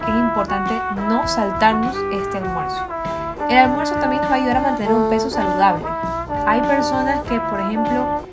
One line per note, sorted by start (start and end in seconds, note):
0.00 0.48 E4
0.48 0.97 F#4
0.97 1.70 E4
1.70 1.94 F#4
1.94 2.41 G4
2.41 2.89 F#4
2.89 3.37 E4
3.39 4.83 D4
4.83 5.31 A3
5.32 5.81 D4
5.83 6.28 E4
6.28 7.25 D4
7.25 7.74 E4
7.74 8.22 D4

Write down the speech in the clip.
que es importante no saltarnos este almuerzo. El almuerzo también nos va a ayudar a mantener un peso saludable. Hay personas que, por ejemplo,